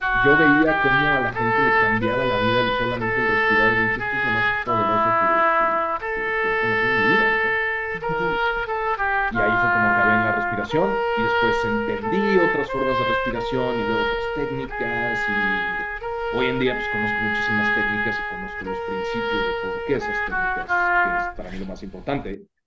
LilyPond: \new Staff \with { instrumentName = "oboe" } { \time 4/4 \tempo 4 = 90 fis'4 g'4 a'4 b'4~ | b'8 a'4. gis'4 e'4~ | e'4 a'2. | ais'4 a'8 g'8 f'2 |
ais'2 a'4 c''4 | ais'2 gis'2 | ais'4 gis'2. | ais'2 gis'8 fis'8 f'4 | }